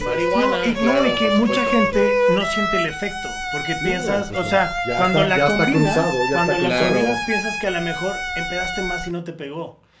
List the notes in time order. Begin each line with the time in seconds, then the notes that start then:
0.00 B4
0.74 C#5
0.95 D5
1.46 C#5
1.92 B4
2.40 E5
2.88 F#5
4.33 F5
5.28 F#5
5.73 A5
6.69 G#5
7.66 F#5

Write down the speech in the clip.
esto". marihuana. No, y, no, claro, y que mucha supuesto. gente no siente el efecto, porque piensas, pues o sea, Ya cuando está- la ya está combinas, cruzado, ya cuando está la cruzado. combinas piensas que a lo mejor empedaste más y no te pegó,